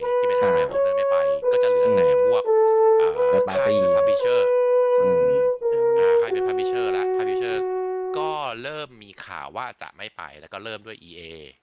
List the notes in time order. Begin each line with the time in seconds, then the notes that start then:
0.00 B4
0.70 C#5
1.42 B4
2.45 A4
3.15 B4
3.51 C#5
4.19 B4
5.61 A#4
6.28 F#4